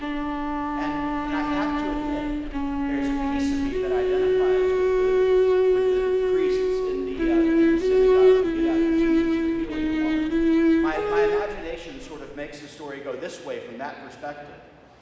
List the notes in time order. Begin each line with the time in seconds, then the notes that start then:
0.00 D4
2.52 C#4
3.72 F#4
7.18 E4
7.80 F#4
8.43 E4
9.69 D#4
10.30 E4
10.93 G#4